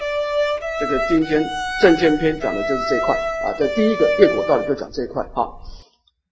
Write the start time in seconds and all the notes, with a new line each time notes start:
0.00 D5
0.61 E5
1.21 F#5
2.40 E5
3.60 D5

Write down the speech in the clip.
这个今天正见篇讲的就是这一块啊，这第一个业果道理就讲这一块哈。